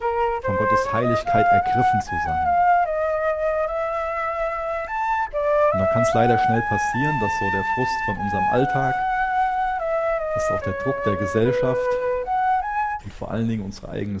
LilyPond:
\new Staff \with { instrumentName = "flute" } { \time 4/4 \tempo 4 = 147 ais'4 c''4 cis''8 dis''8 f''4 | fis''4 gis''8 fis''8 f''4 dis''4~ | dis''4 e''2. | a''4 d''4 e''4 fis''4 |
gis''4 a''2. | gis''4 fis''2. | e''4 dis''4 cis''2 | b'2 fis''4 gis''4 | }